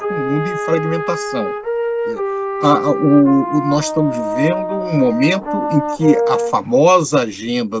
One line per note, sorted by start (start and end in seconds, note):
0.00 1.63 G#4
1.63 2.16 A#4
2.16 3.24 G4
3.24 3.78 F4
3.78 5.42 D#4
5.45 5.99 D4
5.99 6.53 A#3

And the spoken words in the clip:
com um mundo em fragmentação. A, o, o, nós estamos vivendo um momento em que a famosa agenda